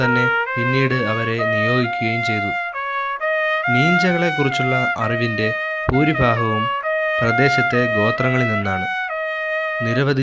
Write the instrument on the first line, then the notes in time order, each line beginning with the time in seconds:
trumpet
0.00 A#4
0.46 C5
0.89 C#5
1.38 D#5
1.83 F5
2.73 C#5
3.20 D#5
3.63 F5
4.07 F#5
4.50 F5
5.00 D#5
5.93 F5
6.14 D#5
6.36 C#5
6.82 D#5
7.28 F5
7.73 D#5
8.17 E5
8.64 F#5
9.09 D#5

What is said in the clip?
തന്നെ പിന്നീട് അവരെ നിയോഗിക്കുകയും ചെയ്തു. നീഞ്ചകളെക്കുറിച്ചുള്ള അറിവിന്റെ ഭൂരിഭാഗവും പ്രദേശത്തെ ഗോത്രങ്ങളിൽ നിന്നാണ്. നിരവധി